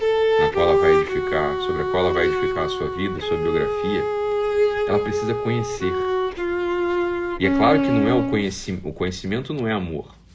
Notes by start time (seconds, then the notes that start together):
0.00 A4
0.53 G4
1.08 F#4
3.20 G#4
5.79 F#4
6.37 F4
7.40 C#4